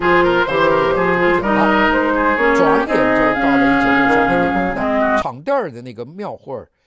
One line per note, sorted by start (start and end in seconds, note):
0.00 0.46 F3
0.00 0.47 F4
0.00 0.23 G#4
0.00 1.44 C5
0.23 0.46 A#4
0.46 0.95 E3
0.46 1.18 G4
0.46 0.70 C5
0.70 0.93 A#4
0.95 1.41 F3
0.95 1.42 G#4
1.18 1.42 F4
1.41 1.88 G3
1.41 2.37 D#4
1.41 2.13 A#4
1.41 1.91 D#5
1.89 2.36 G#3
1.89 2.36 C5
2.15 2.62 G#4
2.36 2.85 A#3
2.36 2.85 C#4
2.36 2.84 C#5
2.64 2.87 G4
2.86 3.35 C4
2.86 3.35 D#4
2.86 5.00 G#4
2.86 3.34 D#5
3.34 4.74 C#4
3.34 3.82 C#4
3.34 4.77 F5
3.82 4.06 C#3
4.07 4.27 D#3
4.27 4.51 F3
4.53 4.74 F#3
4.74 5.22 G#3
4.74 5.22 C4
4.74 5.22 D#5
5.00 5.22 F#4